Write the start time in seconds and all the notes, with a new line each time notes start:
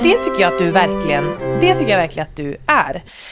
0.00 C4 G4 C5 E5
0.67 G3 B4 D5
1.02 F4
1.37 C3 E4 G4 C5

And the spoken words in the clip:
mm. det tycker jag att du verkligen, det tycker jag verkligen att du är.